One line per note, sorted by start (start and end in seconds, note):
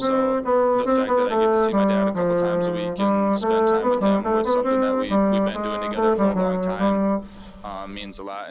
0.00 0.42 C4
0.44 0.85 B3
0.85 1.06 C4
1.07 1.28 B3
1.29 1.71 A3
1.71 2.13 G3
2.14 2.97 F3
2.97 3.39 G3
3.41 3.81 A3
3.81 4.00 B3
4.00 4.21 G3
4.23 4.44 A3
4.44 4.63 B3
4.63 5.05 C4
5.10 5.52 G3
5.53 5.95 G#3
5.95 6.16 A3
6.17 6.34 G3
6.34 6.76 F#3
6.78 7.20 G3